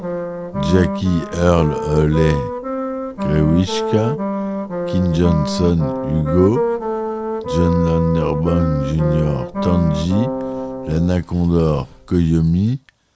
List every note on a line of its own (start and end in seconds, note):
0.00 0.52 F3
0.52 1.02 G3
1.02 1.55 G#3
1.55 2.07 A3
2.11 2.61 B3
2.61 3.14 C4
3.17 3.66 G3
3.66 4.16 A3
4.16 4.68 G3
4.68 5.21 F3
5.21 5.73 G3
5.77 6.23 C3
6.23 6.49 C4
6.53 6.78 A#3
6.78 7.43 A3
7.43 8.43 B3
8.43 8.95 C4
8.97 9.49 F3
9.53 10.06 G3
10.07 11.12 C3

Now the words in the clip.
Jackie Earl Oley Grewishka, Kin Johnson Hugo, John Landerbank Jr. Tanji, Lana Condor Koyomi,